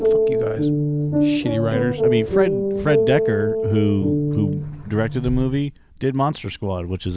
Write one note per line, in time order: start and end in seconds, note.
0.00 0.56 A3
0.56 1.12 D3
1.12 1.41 D4
1.44 1.72 C#4
1.72 1.97 B3
1.97 2.26 A3
2.30 2.85 G3
2.85 4.01 A3
4.01 4.59 D3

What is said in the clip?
Fuck you guys, shitty writers. I mean, Fred Fred Dekker, who who directed the movie, did Monster Squad, which is